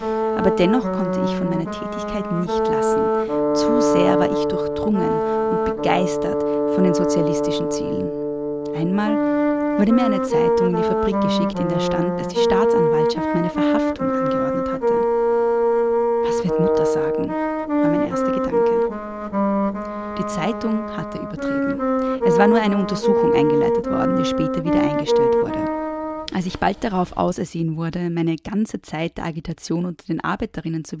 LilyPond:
\new Staff \with { instrumentName = "bassoon" } { \time 4/4 \tempo 4 = 73 a4 fis4 gis4 a4 | d2 a4 d4~ | d2. d'4 | c'8 ais8 a8 g8 f4 ais4 |
dis'8 d'8 c'4 ais2 | dis4 dis'8 d'8 c'8 ais8 gis8 g8 | gis2 cis'8 c'8 ais8 gis8 | ais4 c'4 d'8 ais8 dis'4 | }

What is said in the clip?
Aber dennoch konnte ich von meiner Tätigkeit nicht lassen. Zu sehr war ich durchdrungen und begeistert von den sozialistischen Zielen. Einmal wurde mir eine Zeitung in die Fabrik geschickt, in der stand, dass die Staatsanwaltschaft meine Verhaftung angeordnet hatte. Was wird Mutter sagen? war mein erster Gedanke. Die Zeitung hatte übertrieben. Es war nur eine Untersuchung eingeleitet worden, die später wieder eingestellt wurde. Als ich bald darauf ausersehen wurde, meine ganze Zeit der Agitation unter den Arbeiterinnen zu